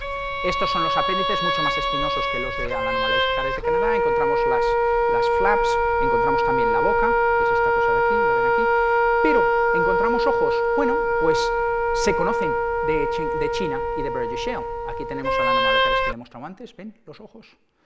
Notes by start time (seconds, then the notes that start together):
0.00 C#5
2.69 C5
3.62 A#4
15.23 C5